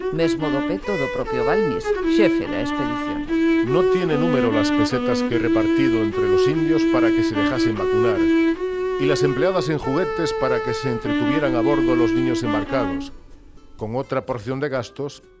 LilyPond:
\new Staff \with { instrumentName = "viola" } { \time 4/4 \tempo 4 = 147 fis'8 e'8 d'4 b'4 a'4~ | a'8 gis'16 fis'16 e'4 d'2 | e'4 fis'4 b4 d'4 | b4 e'2 fis'4 |
e'2 d'8 e'8 fis'4 | e'4 fis'2. | a'2. d'4 | e'2~ e'8 d'8 cis'4 | }